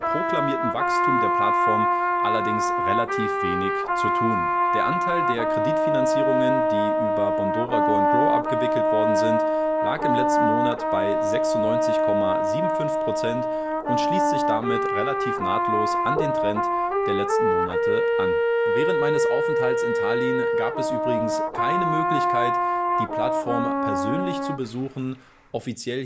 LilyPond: \new Staff \with { instrumentName = "trombone" } { \time 4/4 \tempo 4 = 78 e'4 f'2. | g'4 f'2 dis'4~ | dis'2 d'4 dis'4~ | dis'4 d'4 dis'2~ |
dis'2 d'4 g'4 | f'4 dis'8 f'8 g'8 a'8 ais'4~ | ais'2. dis'4 | f'2 dis'8 cis'4. | }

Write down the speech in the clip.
proklamierten Wachstum der Plattform allerdings relativ wenig zu tun. Der Anteil der Kreditfinanzierungen, die über Bondora Go and Grow abgewickelt worden sind, lag im letzten Monat bei 96,75 Prozent und schließt sich damit relativ nahtlos an den Trend der letzten Monate an. Während meines Aufenthalts in Tallinn gab es übrigens keine Möglichkeit, die Plattform persönlich zu besuchen. Offiziell